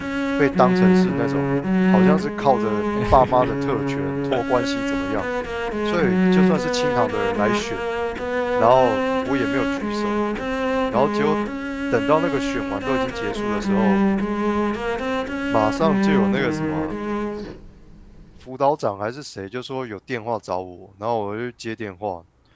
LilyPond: \new Staff \with { instrumentName = "cello" } { \time 4/4 \tempo 4 = 110 cis'4 fis4 cis4 fis4 | gis2 cis2 | cis'4. b8 ais8 gis8 fis4 | b4 ais8 gis8 ais4 b4 |
c'4 cis'4 gis4 c'4 | gis4 cis'2~ cis'8 c'8 | ais8 gis8 g4 gis4 ais8 c'8 | cis'4 g4 dis4 gis4 | }